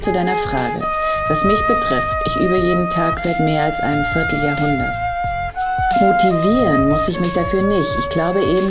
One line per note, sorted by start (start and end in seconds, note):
0.02 0.79 G#4
0.79 3.16 D#5
3.16 5.53 F5
5.54 5.92 F#5
5.92 6.30 F5
6.30 7.09 D#5
7.12 8.68 C#5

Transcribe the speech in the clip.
zu deiner Frage. Was mich betrifft, ich übe jeden Tag seit mehr als einem Vierteljahrhundert. Motivieren muss ich mich dafür nicht. Ich glaube eben,